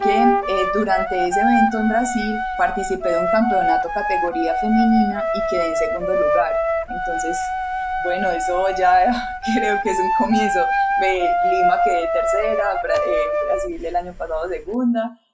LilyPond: \new Staff \with { instrumentName = "flute" } { \time 4/4 \tempo 4 = 140 g'4 d''4 e''8 fis''8 g''4 | fis''2. e''4 | fis''4 gis''4 fis''2 | e''2 d''4 e''4 |
fis''1~ | fis''2 g''4 a''4 | g''2 f''2 | e''4 d''8 e''16 f''16 d''2 | }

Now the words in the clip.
que eh, durante ese evento en Brasil participé de un campeonato categoría femenina y quedé en segundo lugar. Entonces, bueno, eso ya creo que es un comienzo. Me, Lima quedé tercera, en Brasil el año pasado segunda